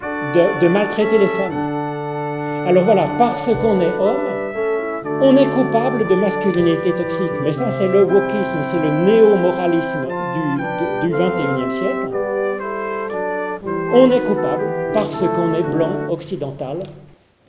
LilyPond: <<
  \new Staff \with { instrumentName = "trumpet" } { \time 4/4 \tempo 4 = 119 d''2 e''4 fis''4~ | fis''1 | e''2 d''2~ | d''2. e''4 |
g''1 | a''4 g''4 f''4 e''4 | d''4 c''4 d''4 c''4 | b'8 a'8 g'4 a'4 fis'4 | }
  \new Staff \with { instrumentName = "horn" } { \time 4/4 a'1~ | a'2. b'4~ | b'4 a'8 e'8 fis'2 | a'4 b'2 c''4~ |
c''1~ | c''4 b'4 a'4 g'4~ | g'4 a'2 g'4 | fis'4 e'2 d'4 | }
  \new Staff \with { instrumentName = "trombone" } { \time 4/4 fis'2 cis'4 d'4~ | d'1~ | d'4 cis'4 a2 | d'4 g'2. |
e'1 | f'4 d'4 c'2 | b4 e'4 d'4 g8 a8 | b2 a2 | }
  \new Staff \with { instrumentName = "tuba" } { \time 4/4 d'2 a4 d4~ | d2 d'8 cis'8 b8 a8 | g4 a4 d2 | fis4 g8 f8 e8 d8 c4 |
c'1 | f4. g8 a8 b8 c'4 | g2 fis4 e4 | dis4 e8 d8 cis4 d4 | }
>>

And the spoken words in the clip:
de maltraiter les femmes. Alors voilà, parce qu'on est homme, On est coupable de masculinité toxique, mais ça c'est le wokisme, c'est le néo-moralisme du, du 21e siècle. On est coupable parce qu'on est blanc, occidental